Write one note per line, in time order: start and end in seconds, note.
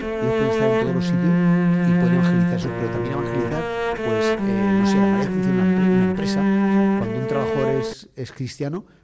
0.00 0.85 A3
0.85 2.62 F3
2.64 3.52 A#2
3.52 3.96 A#3
3.96 4.38 A3
4.38 5.26 G3
5.27 6.15 F#3
6.15 7.02 G3
7.02 7.91 A3